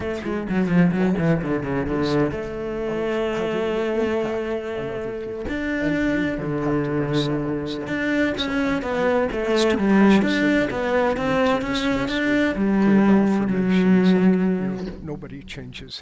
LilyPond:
\new Staff \with { instrumentName = "cello" } { \time 4/4 \tempo 4 = 129 a8 gis8 fis8 f8 fis8 e8 d8 cis8 | d4 a2.~ | a2.~ a8. d'16~ | d'4.~ d'16 d2~ d16~ |
d4 d'4 cis'4 b4 | a4 g4 d'4 b4 | c'4 cis'4 d'4 g4~ | g4 fis2. | }